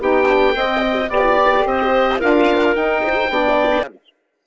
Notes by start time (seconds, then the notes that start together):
0.00 B3 D#4 G4 G5
0.25 D4
0.54 C4 D#5
1.09 B3 G4 D5
1.65 C4 C5 D#5
2.19 D4 F4 A#4 F5
2.74 D#4 G5
3.03 C5
3.29 B3 D4 D5